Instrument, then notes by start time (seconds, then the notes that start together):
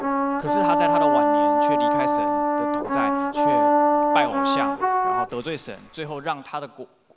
trombone
0.00 C#4
0.44 D4
2.88 C#4
3.34 D4
4.30 C#4
4.80 F#4